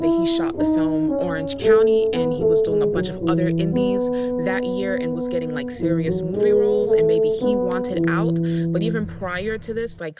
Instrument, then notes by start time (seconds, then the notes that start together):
tuba
0.00 E4
0.57 D#4
1.08 C#4
1.62 A3
2.13 B3
2.40 A3
2.66 G#3
2.95 F#3
3.21 E3
3.72 B3
5.80 E3
6.07 F#3
6.35 G#3
6.87 A3
7.40 B3
7.92 E3